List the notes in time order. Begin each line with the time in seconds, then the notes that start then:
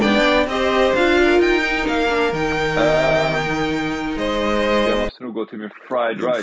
0.00 B3 D4 D5 G5
0.46 C4 G4 C5 D#5
0.94 D4 F4 F5
1.22 A#4
1.39 D#4 G5
1.60 D#4
1.87 A#3 F5
2.09 D4
2.32 D#3 D#4 G5
4.15 G#3 C5 D#5